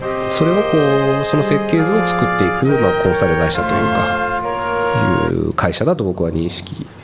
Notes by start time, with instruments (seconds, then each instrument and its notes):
0.00 double bass C4, trombone G4, oboe C5, clarinet D#5
0.49 double bass A#3
0.89 double bass G#3, trombone G#4
1.37 double bass G3
1.76 double bass F3, oboe D5, clarinet F5
2.64 double bass D#3, trombone A#4, oboe D#5, clarinet G5
3.12 oboe C#5
3.53 double bass A3, trombone F4, oboe C5, clarinet F5
4.42 double bass A#3, oboe A#4, clarinet C#5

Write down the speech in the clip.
それをこうその設計図を作っていくまあコンサル会社というかいう会社だと僕は認識。